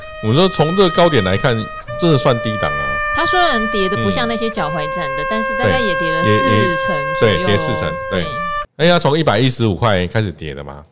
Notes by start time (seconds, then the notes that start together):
0.00 D#5
1.86 D5
4.55 C5
8.21 D5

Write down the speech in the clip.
我说从这个高点来看，真的算低档啊。它虽然跌的不像那些脚踝站的，嗯、但是大概也跌了四成左右。对，跌四成。对，哎呀，从一百一十五块开始跌的嘛。